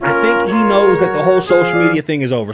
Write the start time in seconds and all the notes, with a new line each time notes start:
0.00 A#3 C#4 F4 A#4
0.47 F4 A#4 C#5
0.74 G#3
0.97 F#3 F#4
1.46 F3 G#4 C5 F5
1.72 D5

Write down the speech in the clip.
I think he knows that the whole social media thing is over.